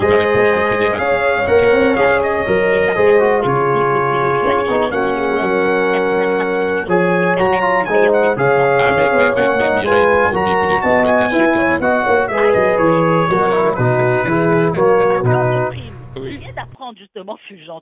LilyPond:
<<
  \new Staff \with { instrumentName = "trumpet" } { \time 4/4 \tempo 4 = 122 dis''2 f''4 fis''4 | f''8 dis''2~ dis''8 cis''4~ | cis''2 fis''2~ | fis''2 gis''4 ais''4 |
gis''8 fis''8 f''2 fis''4 | gis''4 ais''4 a''8 gis''4. | fis''4 e''8 dis''8 cis''2 | b'2 cis''4 b'4 | }
  \new Staff \with { instrumentName = "horn" } { \time 4/4 c''2 cis''2~ | cis''2 c''4 gis'4~ | gis'2 fis'8 gis'8 ais'4~ | ais'2 cis''2 |
c''4 cis''2. | b'4 ais'4 dis''4 b'8 cis''8 | dis''8 cis''8 b'2 ais'4 | fis'4 gis'4 fis'2 | }
  \new Staff \with { instrumentName = "trombone" } { \time 4/4 gis'2. ais'4 | gis'4 ais'4 gis'8 fis'8 f'4~ | f'4. dis'8 cis'2~ | cis'2 gis'4 fis'8 f'8 |
dis'4 gis'2 cis'8 dis'8 | f'4 fis'2 e'4 | fis'4 gis'2 fis'8 e'8 | dis'4 e'4 ais4 dis'4 | }
  \new Staff \with { instrumentName = "tuba" } { \time 4/4 gis2 cis'4 ais8 c'8 | cis'4 fis4 gis4 cis4~ | cis4 cis'8 b8 ais4 fis4~ | fis2 f4 fis4 |
gis4 cis4 cis'8 b8 ais4 | gis4 fis4 b4 e'4 | b8 ais8 gis8 fis8 e4 fis4 | b,4 e4 fis4 b,4 | }
>>